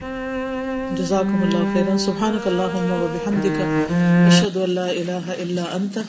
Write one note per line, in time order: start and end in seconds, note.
0.00 1.10 C4
1.10 2.21 G3
2.21 3.32 A#3
3.35 3.89 D#3
3.89 4.44 F3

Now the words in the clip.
جزاکم اللہ خیرا. سبحانک اللہم و بحمدک. اشہد ان لا الہ الا انت.